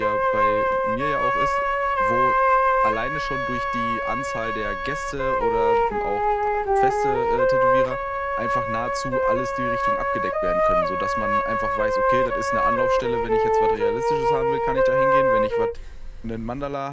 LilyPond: \new Staff \with { instrumentName = "flute" } { \time 4/4 \tempo 4 = 122 c''2 cis''2 | c''2 cis''2~ | cis''2~ cis''8 c''8 ais'4 | gis'4. g'8 gis'8 ais'8 c''4 |
cis''2~ cis''8 c''8 cis''4~ | cis''4 dis''4 cis''2 | c''4 cis''4 c''8 ais'8 a'4 | ais'2 c''4. ais'8 | }